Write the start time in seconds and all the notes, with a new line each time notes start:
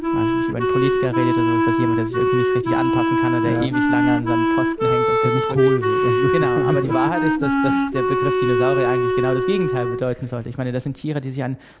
0.00 E4
0.57 F#4
1.09 E4
2.10 F#4
2.62 E4
3.69 D4
4.22 E4
4.77 A4
5.55 G4
5.79 F#4
6.86 E4
7.11 D#4
7.38 C#4
7.91 F#4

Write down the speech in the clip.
weiß ich nicht, über einen Politiker redet oder so, ist das jemand, der sich irgendwie nicht richtig anpassen kann oder ja. ewig lange an seinem Posten hängt und sich nicht Kohl. Wirklich, genau, aber die Wahrheit ist, dass, dass der Begriff Dinosaurier eigentlich genau das Gegenteil bedeuten sollte. Ich meine, das sind Tiere, die sich an